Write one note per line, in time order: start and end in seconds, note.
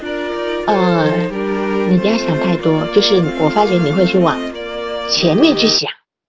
0.00 0.32 D4
0.00 0.97 F4
0.00 0.66 A#4
0.00 0.67 D5
0.35 0.63 D#4
0.63 0.95 F4
0.63 1.29 A4
0.63 1.31 C5
0.98 1.29 F3
0.98 1.32 D#4
1.29 1.93 G3
1.29 1.96 D4
1.29 1.91 G4
1.29 1.96 A#4
1.91 2.58 A3
1.91 2.58 C4
1.91 5.14 F4
1.91 2.60 C5
2.58 3.22 A#3
2.58 3.23 A#3
2.58 3.23 D5
3.22 4.49 A3
3.22 3.54 C4
3.22 4.19 F5
3.57 3.88 A#3
3.88 4.53 C4
4.20 4.52 D#5
4.49 5.14 A#3
4.49 5.79 A#3
4.49 5.19 D5
5.16 5.79 D#3
5.16 5.79 G4
5.16 5.79 D#5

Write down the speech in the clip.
呃，你不要想太多，就是我发觉你会去往前面去想，